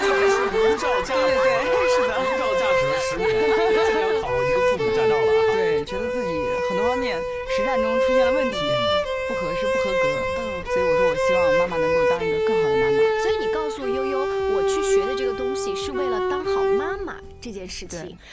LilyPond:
\new Staff \with { instrumentName = "violin" } { \time 4/4 \tempo 4 = 113 g'4 a'8 b'8 c''4 b'4 | c''2 a'2 | b'4 a'2 b'4~ | b'2 c''2 |
d''4 c''2. | b'4 c''4 b'4 a'4~ | a'2 g'2~ | g'2 fis'4 g'4 | }